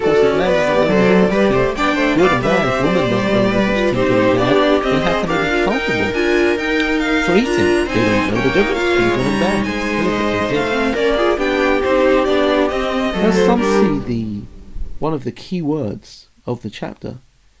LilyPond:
<<
  \new Staff \with { instrumentName = "violin" } { \time 4/4 \tempo 4 = 137 d''1 | g''4 f''8 e''4 d''4.~ | d''4 c''4 d''4 dis''4 | f''4 g''4 gis''4 g''4 |
f''4 ais''4 gis''4 g''4 | f''4 ais''4 gis''4 dis''4 | f''4 d''4 g''4 c''4 | d''4 dis''4. c''8 ais'4 | }
  \new Staff \with { instrumentName = "viola" } { \time 4/4 a'4 b'4 c''4 b'8 c''8 | d''8 c''8 d''8 b'8 c''2 | b'4 g'2~ g'8 c''8 | ais'1~ |
ais'2 c''4 cis''4~ | cis''2 c''2~ | c''4 ais'8 gis'8 g'2~ | g'2 a'4 g'4 | }
  \new Staff \with { instrumentName = "viola" } { \time 4/4 fis'4. g'8 a'4 g'4 | d'4 g'2.~ | g'8 f'8 dis'4 d'4 c'8 gis'8 | g'8 f'8 dis'4 f'4 dis'4~ |
dis'4 f'4 dis'4 cis'8 dis'8 | f'4 dis'2.~ | dis'8 c'8 cis'8 f'8 d'4 dis'4 | d'4 c'4 a4 d'4 | }
  \new Staff \with { instrumentName = "cello" } { \time 4/4 d'8 cis'8 b4 fis4 g8 a8 | b8 a8 b8 g8 c'4 g4~ | g4 c'4 b4 c'4 | d'4 dis'4 d'4 dis'4~ |
dis'4 d'4 c'4 ais4~ | ais8 gis8 g4 gis2 | a4 ais4 b4 c'4 | b4 c'4 fis4 g4 | }
>>